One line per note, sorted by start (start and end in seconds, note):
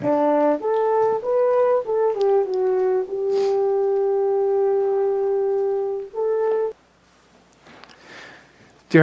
0.02 0.60 D4
0.60 1.21 A4
1.22 1.84 B4
1.85 2.15 A4
2.15 2.45 G4
2.45 3.06 F#4
3.08 6.13 G4
6.13 6.72 A4